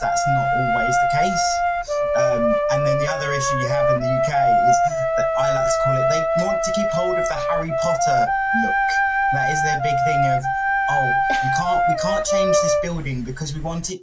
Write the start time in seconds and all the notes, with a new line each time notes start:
0.00 F5
1.87 D5
3.05 C#5
3.67 D5
3.99 E5
4.31 F5
4.89 E5
7.34 D5
7.68 E5
7.96 F5
8.25 G5
9.78 F5
10.41 G5
11.64 F5
11.94 D#5
12.26 D5